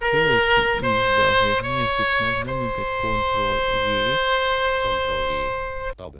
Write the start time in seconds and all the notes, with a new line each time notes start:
0.01 A#4
0.82 C5
1.62 C#5
2.46 C5